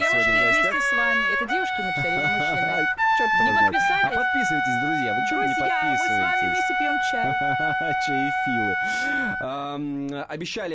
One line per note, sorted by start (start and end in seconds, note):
0.00 0.71 E5
0.71 1.45 C#5
1.48 2.96 F#5
2.97 3.71 A5
3.72 4.09 G5
4.10 9.47 F#5